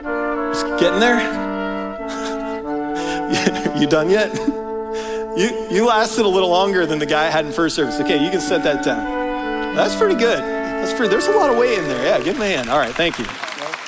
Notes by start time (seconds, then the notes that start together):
0.00 A#3 D4 F4 D5
0.35 E4 C#5
0.68 F4 D5
1.01 A3 E5
1.31 G3 A#4
1.97 A3 C#4 A4
2.61 D3 D4 F#5
2.94 E3
3.27 F#3
3.62 D3
3.90 A3 C#4 E5
7.77 D4 F#5
8.41 C#4
9.03 B3 B4
9.40 A3
9.71 G3 E5
10.34 A3 C#4 A4
11.00 D3 F#4 D5